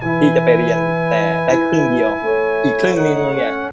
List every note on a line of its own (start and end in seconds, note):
0.00 1.49 E3
0.00 2.97 E4
0.00 2.23 B4
0.00 2.96 G#5
1.49 2.22 E4
2.22 3.70 A3
2.22 3.71 C#5
2.96 3.34 D#4
2.96 3.70 F#5
3.36 3.71 C#4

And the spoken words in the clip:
ที่จะไปเรียนแต่ได้ครึ่งเดียวอีกครึ่งหนึงเนี่ย